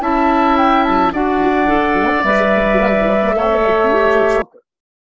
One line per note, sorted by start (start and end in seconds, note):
0.00 1.11 C#4
0.00 1.12 E4
0.00 1.12 E5
0.00 0.56 A5
0.57 0.83 G5
0.83 1.11 A5
1.12 2.23 D4
1.12 1.66 F#4
1.12 3.35 D5
1.12 2.23 F#5
1.66 2.22 A4
2.23 3.34 G3
2.23 3.33 B4
2.23 4.42 E5
3.33 4.42 A3
3.33 3.89 A4
3.33 4.42 C#5
3.91 4.42 G4